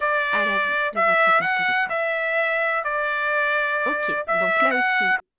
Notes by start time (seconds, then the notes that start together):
0.00 D5
0.95 E5
1.41 F#5
1.89 E5
2.83 D5
4.27 E5
4.70 F#5